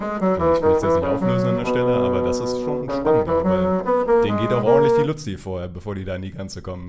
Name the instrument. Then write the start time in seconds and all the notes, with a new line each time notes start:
bassoon
0.00 G#3
0.20 F#3
0.38 E3
0.61 D#3
0.80 E3
1.01 C#3
1.19 F#3
1.62 B2
2.87 C#3
3.03 D#3
3.26 E3
3.43 F#3
3.84 B3
4.07 A#3
4.27 G#3
4.65 A#3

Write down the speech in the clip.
Äh, Ich will es jetzt nicht auflösen an der Stelle, aber das ist schon spannend auch, weil denen geht auch ordentlich die Luzi vorher, bevor die da in die Grenze kommen.